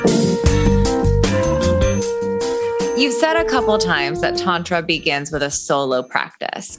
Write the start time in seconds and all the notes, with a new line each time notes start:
0.00 A#4
1.30 C5
1.95 A#4
3.28 A4
3.94 F4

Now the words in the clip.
You've said a couple times that Tantra begins with a solo practice.